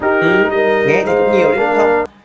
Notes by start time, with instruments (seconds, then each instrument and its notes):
0.00 tuba D#4, trombone D#4, horn G4, trumpet A#4
0.49 tuba G3, horn A#4, trumpet D#5
1.04 tuba G#3, horn C5, trumpet F5
1.56 tuba A#3, trombone D4, horn A#4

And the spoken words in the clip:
Ừ, nghe thì cũng nhiều đấy đúng không?